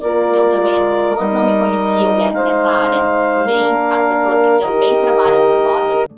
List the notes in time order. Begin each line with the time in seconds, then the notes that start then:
0.00 A#3 F4 A#4 D5
0.58 G#3
1.16 G3 D#4 D#5
2.32 G#3 C5 F5
3.44 A#3 D4 A#4
4.61 D#3 G4 D#5